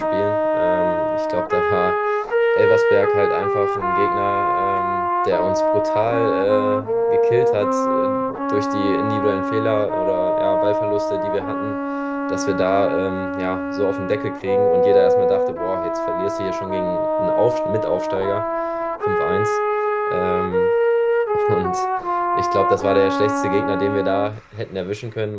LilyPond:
\new Staff \with { instrumentName = "trombone" } { \time 4/4 \tempo 4 = 79 dis'2 gis'4 ais'4 | gis'8 g'8 f'2 dis'4 | cis'8 c'8 ais4 c'4 cis'4~ | cis'4 dis'2 cis'4~ |
cis'2. b4~ | b8 e'4. dis'2 | e'4 gis'2 ais'4 | gis'8 fis'8 f'4 cis'2 | }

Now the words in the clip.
spielen. Ähm, ich glaube, da war Elversberg halt einfach ein Gegner, ähm, der uns brutal äh, gekillt hat äh, durch die individuellen Fehler oder ja, Ballverluste, die wir hatten, dass wir da ähm, ja so auf den Deckel kriegen und jeder erstmal dachte, boah, jetzt verlierst du hier schon gegen einen Auf Mitaufsteiger 5-1. Ähm, und ich glaube, das war der schlechteste Gegner, den wir da hätten erwischen können,